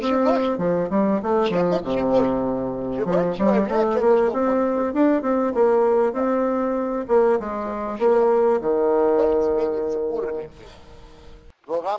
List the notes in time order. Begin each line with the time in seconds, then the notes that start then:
0.00 C4
0.58 F3
0.90 G3
1.22 A3
1.49 F3
1.83 C3
3.04 F3
3.38 G3
3.68 A3
4.00 A#3
4.32 C4
4.93 D4
5.22 C4
5.54 A#3
6.12 C4
7.08 A#3
7.39 G#3
7.98 A#3
8.61 D#3